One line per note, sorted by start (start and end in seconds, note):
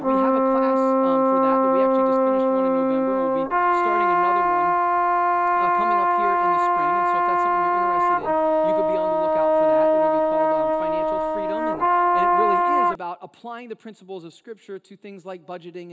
0.00 3.50 C4
3.50 8.21 F4
8.24 11.77 D#4
11.80 12.95 F4